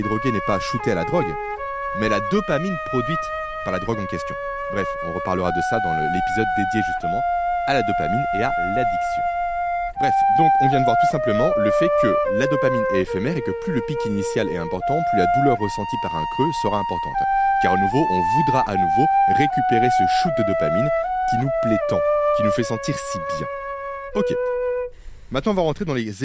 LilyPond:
\new Staff \with { instrumentName = "flute" } { \time 4/4 \tempo 4 = 77 cis''4 gis'4 cis''4 dis''4~ | dis''4 cis''2 fis''4~ | fis''4 f''2.~ | f''8. g''4 f''8 dis''8 d''4 c''16~ |
c''8. ais'2~ ais'16 f''4 | ais''2 g''4 a''4 | g''4 fis''4 e''4 fis''8 e''8 | d''4 cis''2 b'4 | }